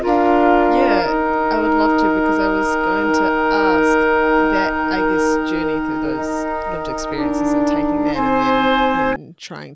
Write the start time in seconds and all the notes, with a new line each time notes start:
0.00 D4 F4 A#4 F5
1.04 D#4 G5
3.07 D#3
6.15 D#4
7.16 D4
8.14 C4 C5 G#5